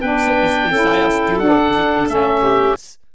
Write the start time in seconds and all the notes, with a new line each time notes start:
0.00 B3 D4 B4 G5
0.70 C#4 E4 A4
1.39 D4 F#5
2.07 A3 C#4 E5
2.42 G4